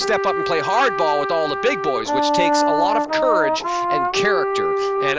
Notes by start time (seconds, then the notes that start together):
0.00 G4
2.06 D4
3.08 D#4
3.63 F4
4.13 G4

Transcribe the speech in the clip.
step up and play hardball with all the big boys, which takes a lot of courage and character. And